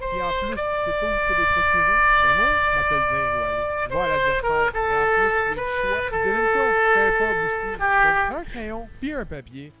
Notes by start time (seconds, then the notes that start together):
0.00 C5
0.56 D5
3.90 C5
4.42 A#4
4.73 A4
5.56 B4
6.11 A4
7.79 G4